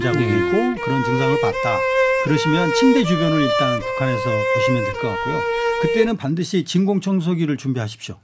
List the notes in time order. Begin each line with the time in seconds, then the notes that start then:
0.00 F4
0.77 A#4
1.52 C5
2.26 A#4
3.03 D5
3.80 C5
4.93 A#4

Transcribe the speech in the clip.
자국이 네. 있고 그런 증상을 봤다. 그러시면 침대 주변을 일단 국한해서 보시면 될 것 같고요. 그때는 반드시 진공 청소기를 준비하십시오.